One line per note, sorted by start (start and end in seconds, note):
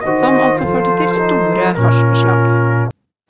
0.00 0.62 D#3
0.00 0.57 F#4
0.00 0.61 C5
0.00 0.58 D#5
0.57 1.76 F3
0.57 1.15 F4
0.57 1.76 A4
0.57 1.73 C5
1.16 1.74 D#4
1.74 2.91 A#2
1.74 2.90 C#4
1.74 2.91 F4
1.74 2.89 A#4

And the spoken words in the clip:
som altså førte til store hasjbeslag.